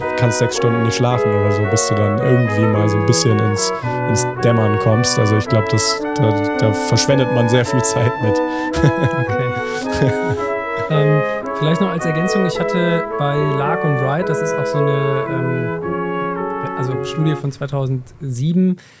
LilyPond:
<<
  \new Staff \with { instrumentName = "trumpet" } { \time 4/4 \tempo 4 = 110 b'4 cis''4 e''2 | dis''4 cis''2 b'4 | cis''4 d''4 e''4 fis''4~ | fis''4 gis''4 a''2 |
gis''4 fis''4 gis''8 fis''8 e''4 | dis''4 cis''4 dis''4 e''4 | cis''4 d''4 b'4 cis''4 | b'4 cis''4 a'4 gis'4 | }
  \new Staff \with { instrumentName = "horn" } { \time 4/4 fis'2 b'4 cis''4~ | cis''8 b'4. ais'4 fis'4 | ais'4 b'4 a'2~ | a'4 b'4 a'4 b'4~ |
b'4. a'8 gis'4. ais'8 | c''4 gis'8 ais'8 b'2 | a'2 b'4. a'8 | gis'2~ gis'8 fis'4 f'8 | }
  \new Staff \with { instrumentName = "trombone" } { \time 4/4 dis'4 cis'4 gis'4 fis'4~ | fis'8 gis'16 a'16 gis'4 fis'8 e'8 d'4 | fis'2 e'4 d'4~ | d'2 e'4 b4 |
e'4 fis'4 dis'4 e'4 | gis'4 e'4 fis'4 e'4~ | e'4 fis'4 e'2~ | e'4 cis'2. | }
  \new Staff \with { instrumentName = "tuba" } { \time 4/4 b4 ais4 gis4 ais4 | b4 e4 fis4 b,4 | fis4 b4 cis'4 d'4 | c'4 b4 cis'4 dis'4 |
e'4 b4 c'4 cis'4 | gis4 cis'4 b8 a8 gis4 | a8 g8 fis4 gis4 a4 | e4 f4 fis4 cis4 | }
>>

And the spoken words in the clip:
kannst sechs Stunden nicht schlafen oder so, bis du dann irgendwie mal so ein bisschen ins, ins Dämmern kommst. Also ich glaube, da, da verschwendet man sehr viel Zeit mit. okay. ähm, vielleicht noch als Ergänzung, ich hatte bei Lark und Wright, das ist auch so eine ähm, also Studie von 2007,